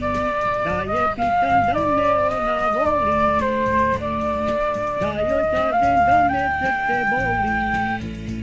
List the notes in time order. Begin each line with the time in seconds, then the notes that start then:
0.00 D5
0.85 D#5
1.17 F5
1.73 D5
2.29 D#5
2.85 D5
3.40 C5
3.99 D5
5.15 D#5
5.72 F5
6.28 G5